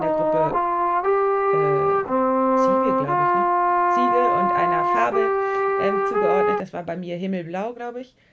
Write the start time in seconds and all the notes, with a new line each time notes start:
0.00 D#4
0.53 F4
1.03 G4
2.07 C4
3.06 F4
5.12 G4
6.13 G#4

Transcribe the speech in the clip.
der Gruppe äh, Ziege, glaube ich, ne? Ziege und einer Farbe ähm, zugeordnet. Das war bei mir Himmelblau, glaube ich.